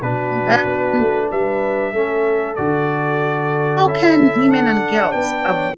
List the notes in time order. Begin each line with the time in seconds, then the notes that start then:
0.00 B2 D4 F#4 B4
0.65 B3
0.98 A3
1.29 G3 B4 E5
1.92 A3 C#4 A4
2.55 D3 F#4 D5
3.84 C#4 E4 E5
4.45 D4 F#5
5.11 B3 B4 G5
5.42 C#5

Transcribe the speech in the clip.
Mm-hmm. Um, how can women and girls av-